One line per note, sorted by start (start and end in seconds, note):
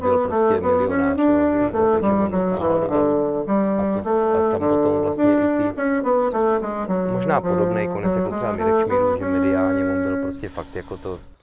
0.00 0.29 B3
0.29 0.58 A3
0.62 0.88 B3
0.88 1.15 C#4
1.15 1.72 D4
1.72 2.01 A3
2.01 2.29 G3
2.31 2.59 F#3
2.59 2.88 E3
2.88 3.45 D3
3.46 4.03 G3
4.03 4.58 A3
4.58 5.15 D3
5.16 5.73 D4
5.76 6.03 C#4
6.03 6.31 B3
6.32 6.60 A3
6.61 6.87 G#3
6.87 7.42 F#3
7.42 7.99 F3
8.03 8.29 F#3
8.29 8.58 G#3
8.58 8.86 A3
8.88 9.17 B3
9.20 10.34 C#4